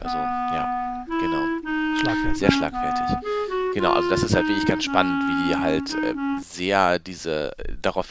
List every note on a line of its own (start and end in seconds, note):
0.03 1.07 B3
1.07 1.60 E4
1.62 2.39 D#4
2.39 2.66 C#4
2.71 3.22 B3
3.22 3.47 G#4
3.47 3.74 F#4
3.76 4.29 F4
4.29 4.82 D#4
4.83 5.88 C#4
5.88 6.13 D#4
6.13 6.40 C#4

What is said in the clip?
Also, ja, genau. Schlagfertig. Sehr schlagfertig. Genau, also das ist halt wirklich ganz spannend, wie die halt äh, sehr diese darauf